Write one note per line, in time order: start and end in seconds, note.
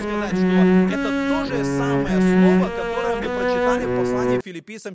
0.00 0.29 G#3
0.31 0.89 F#3
0.89 1.47 C#4
1.48 2.06 C#3
2.07 2.63 F#3
2.63 3.22 A#3
3.24 3.81 B3
3.81 4.40 B2